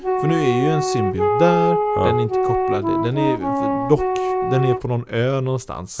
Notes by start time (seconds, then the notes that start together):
0.00 F#4
1.15 G#4
2.26 F#4
2.79 E4
3.12 D#4
3.38 C#4
3.93 F#4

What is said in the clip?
för nu är ju en symbiot där, Ja. den är inte kopplad, den är dock, den är på någon ö någonstans.